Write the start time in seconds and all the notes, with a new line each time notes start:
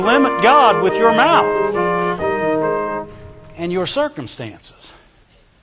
0.00 A#3 F4 A#4 D5
0.66 G#3
0.86 G3 D#4 D#5
1.08 D#3
1.30 G#3 G#4 C5
1.53 G3
1.73 F3 F4 D5
2.17 G3 D#4 A#4 D#5
2.38 D#3
2.60 G#3 C5
2.84 G#4